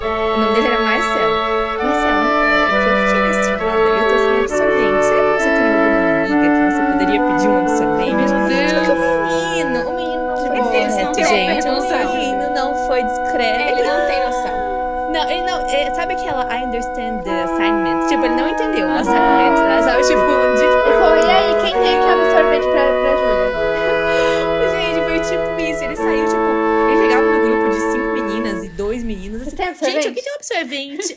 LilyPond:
<<
  \new Staff \with { instrumentName = "flute" } { \time 4/4 \tempo 4 = 67 e''2 fis''8 e''4.~ | e''4 d''4 e''4 fis''4~ | fis''4 gis''2 fis''4~ | fis''1~ |
fis''2.~ fis''16 gis''8.~ | gis''4~ gis''16 fis''8 e''8 dis''4 e''8.~ | e''16 fis''8 e''8 dis''4 e''4.~ e''16~ | e''4 cis''2. | }
  \new Staff \with { instrumentName = "oboe" } { \time 4/4 cis''2 d''2 | cis''4 a'2. | b'1~ | b'1~ |
b'1~ | b'4~ b'16 ais'4 b'4.~ b'16~ | b'16 cis''4 b'2~ b'8.~ | b'4 a'2. | }
  \new Staff \with { instrumentName = "clarinet" } { \time 4/4 a'2. b'4 | a'8 g'8 fis'4 e'4 d'4~ | d'4 e'2 dis'4~ | dis'1~ |
dis'2.~ dis'16 e'8.~ | e'8. dis'8 e'4 fis'4 gis'8.~ | gis'16 fis'2 gis'4.~ gis'16~ | gis'4 e'2. | }
  \new Staff \with { instrumentName = "bassoon" } { \time 4/4 a2 d'4 g4 | a4 d4 cis'4 d'8 cis'8 | b8 a8 g8 fis8 e4 b4~ | b1~ |
b2.~ b16 e'8.~ | e'16 dis'4 cis'4 b4 ais8 gis16~ | gis16 ais4 b4 e4.~ e16~ | e4 a2. | }
>>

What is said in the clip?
O nome dele era Marcelo. Marcelo, então, é que eu fiquei menstruada e eu tô sem absorvente. Será que você tem alguma amiga que você poderia pedir um absorvente? Meu Só que Deus. o menino, o menino não De foi boa, discreto, não tem gente. O menino não foi discreto. Ele não tem noção. Não, ele não. é, sabe aquela I understand the assignment? Tipo, ele não entendeu o assignment. né? Sabe, tipo, de tipo. Ele falou, e aí, quem tem saiu. aqui um absorvente pra, pra Júlia? Gente, foi tipo isso. Ele saiu, tipo, ele chegava no grupo de cinco meninas e dois meninos. Assim? Gente, alguém tem um absorvente?